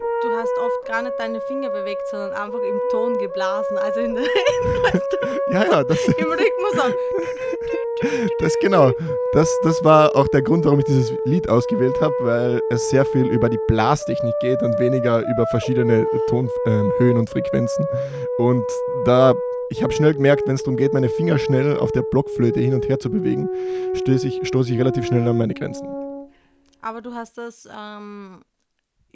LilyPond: \new Staff \with { instrumentName = "horn" } { \time 4/4 \tempo 4 = 73 ais'8 b'8 cis''2 b'4 | cis''4 b'4 cis''4 b'4~ | b'4 ais'2 b'4 | a'2 b'4 a'4~ |
a'4 d''4. e''8 a'4 | b'4 cis''4 b'2 | a'8 gis'8 a'2 gis'4 | fis'2 f'4 cis'4 | }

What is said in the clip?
du hast oft gar nicht deine Finger bewegt, sondern einfach im Ton geblasen. Also in der, weißt du, Ja, ja, das, im Rhythmus auch. Das genau. Das, das war auch der Grund, warum ich dieses Lied ausgewählt habe, weil es sehr viel über die Blastechnik geht und weniger über verschiedene Tonhöhen ähm, Höhen und Frequenzen. Und da, ich habe schnell gemerkt, wenn es darum geht, meine Finger schnell auf der Blockflöte hin und her zu bewegen, stoße ich, stoße ich relativ schnell an meine Grenzen. Aber du hast das ähm,